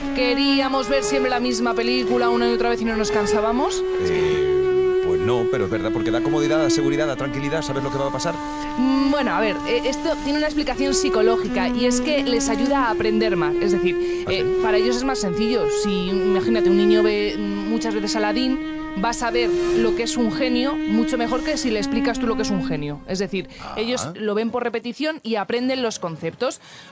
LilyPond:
\new Staff \with { instrumentName = "viola" } { \time 4/4 \tempo 4 = 84 cis'4 gis'4 fis'2 | gis'4 fis'2. | e'2 d'2~ | d'2. fis'4 |
b4 cis'4 f'2 | fis'4 gis'4. fis'8 f'4 | dis'2. f'4 | dis'2~ dis'8 cis'8 c'4 | }